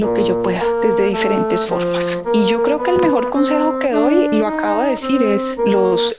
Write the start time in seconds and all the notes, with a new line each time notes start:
0.01 A#2
0.59 A#3
1.11 A3
1.68 F3
2.23 A#3
2.77 B3
3.33 C4
3.91 D4
4.45 D#4
5.01 C4
5.56 A#3